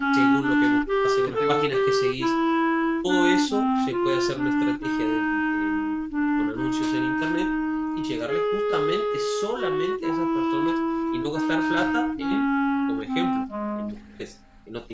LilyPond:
\new Staff \with { instrumentName = "clarinet" } { \time 4/4 \tempo 4 = 138 cis'4 d'4 g'4 a'4 | g'4 e'2 d'4 | c'4 f'4 d'4 dis'4~ | dis'2 d'4 dis'4~ |
dis'2. gis'4~ | gis'2 fis'4 e'4~ | e'2 dis'2 | cis'2 c'4 gis4 | }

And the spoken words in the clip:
según lo que buscas, según ¿Qué las gusta? páginas que seguís. Todo eso se puede hacer una estrategia con anuncios en internet y llegarle justamente, solamente a esas personas y no gastar plata en, como ejemplo, en mujeres, que no te